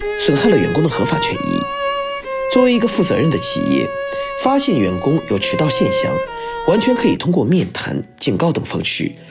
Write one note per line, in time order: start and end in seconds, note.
0.00 0.87 G#4
0.90 1.33 A#4
1.33 2.23 C#5
2.23 2.68 C5
2.71 5.40 C#5
5.40 6.26 C5
6.26 7.16 A#4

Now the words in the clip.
损害了员工的合法权益。作为一个负责任的企业，发现员工有迟到现象，完全可以通过面谈、警告等方式